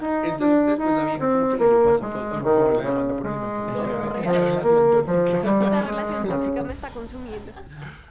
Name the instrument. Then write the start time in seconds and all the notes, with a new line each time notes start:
bassoon
0.00 D#4
0.39 D4
0.78 D#4
1.19 C4
1.58 A#3
2.01 G#3
2.43 D#3
2.81 C#3
3.23 G#3
4.24 F3
4.62 A#3
5.06 F3
5.44 G3
5.85 G#3
6.26 C#3